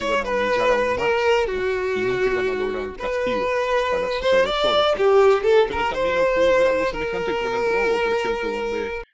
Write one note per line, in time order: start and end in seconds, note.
0.00 0.24 C#5
0.24 0.97 B4
0.97 1.47 A#4
1.47 2.95 F#4
2.98 4.21 B4
4.21 4.45 C5
4.45 4.95 D5
4.97 5.43 G4
5.43 5.68 A4
5.71 5.93 A#4
5.93 6.92 C5
6.92 9.03 A#4